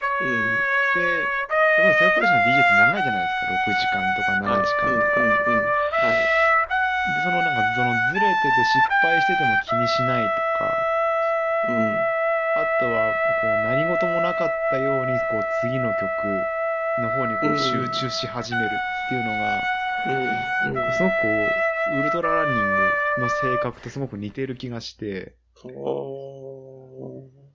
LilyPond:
\new Staff \with { instrumentName = "trumpet" } { \time 4/4 \tempo 4 = 81 cis''2 dis''4 f''4 | fis''2 d''2 | e''4 fis''2 a''4 | g''4 e''2.~ |
e''1~ | e''1~ | e''4 fis''2. | e''2 d''2 | }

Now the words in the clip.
うん。で、でもセオパリッシュの DJ って長いじゃないですか。6時間とか7時間とか。はいうん。うん。はい。で、そのなんか、そのずれてて失敗してても気にしないとか、うん。あとは、こう、何事もなかったように、こう、次の曲の方にこう集中し始めるっていうのが、うん。うん。すごくこう、ウルトラランニングの性格とすごく似てる気がして、おー